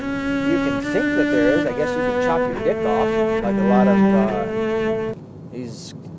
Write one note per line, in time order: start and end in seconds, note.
0.00 0.83 C#4
0.83 1.67 D4
1.67 2.52 B3
2.58 3.42 A3
3.42 4.28 G3
4.30 5.14 A3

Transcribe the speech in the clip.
you can think that there is. I guess you can chop your dick off, like a lot of uh, these